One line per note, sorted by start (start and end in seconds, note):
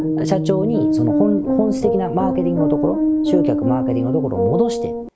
0.00 0.72 D#3
0.72 1.06 D#4
1.06 1.43 D4
1.45 1.81 C4
1.82 2.18 A#3
2.18 2.54 C4
2.55 2.91 D4
2.91 3.25 D#4
3.25 3.61 D4
3.61 4.33 C4
4.34 5.06 A#3